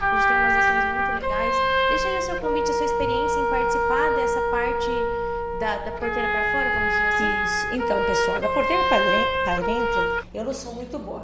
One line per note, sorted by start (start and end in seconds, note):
0.00 1.20 G4
1.21 2.41 C5
2.42 6.00 A#4
6.00 7.78 G#4
7.78 8.38 A#4
8.41 9.61 C5
9.61 10.21 A#4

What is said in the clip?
A gente tem umas ações muito legais. Deixa aí o seu convite, a sua experiência em participar dessa parte da, da porteira para fora, vamos dizer assim? Isso. Então, pessoal, da porteira para dentro, eu não sou muito boa.